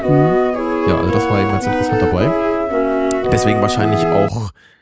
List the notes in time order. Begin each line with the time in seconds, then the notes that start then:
0.00 B3 F#4 D#5
0.53 E4 G#4 C#5
1.07 A#3 C#5 F#5
1.60 B3 D#4 B4
1.89 A4
2.16 C#4 E4 G#4 E5
2.68 A#3 C#4 F#4
3.21 B3 D#5
3.76 E3 G#4 E5